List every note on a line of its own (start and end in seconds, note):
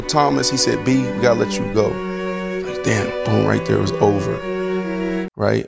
0.01 0.90 B3
0.01 1.76 D4
0.01 0.88 F#4
0.01 1.74 B4
0.88 1.75 G3
0.88 1.76 B4
1.74 2.64 F#3
1.74 3.53 F#4
1.74 2.62 A#4
1.74 2.62 C#5
2.62 3.52 B3
2.62 4.39 B4
2.62 3.51 D5
3.51 4.40 E3
3.51 4.41 G4
3.51 5.27 C#5
4.39 5.28 F#3
4.39 4.84 F#4
4.39 5.27 A#4
4.84 5.28 E4